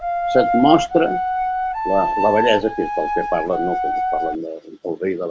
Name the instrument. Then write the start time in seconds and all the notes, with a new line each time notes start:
flute
0.00 F5
0.88 F#5
1.73 A5
2.61 G#5
3.49 F#5